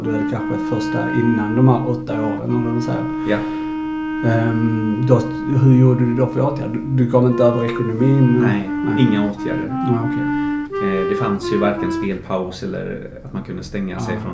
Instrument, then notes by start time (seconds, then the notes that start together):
clarinet
0.00 D4
0.34 D#4
2.05 D4
2.46 D#4
7.26 F4
7.94 D#4
8.62 D4
9.33 D#4
9.65 C4
9.98 D4
10.69 G4
11.39 F4
11.72 E4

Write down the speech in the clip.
du hade kanske första innan de här åtta åren, om de säger. Ja. Um, då, hur gjorde du då för åtgärder? Du gav inte över ekonomin? Nej, Nej. inga åtgärder. Ja, okay. Eh, det fanns ju varken spelpaus eller att man kunde stänga sig från...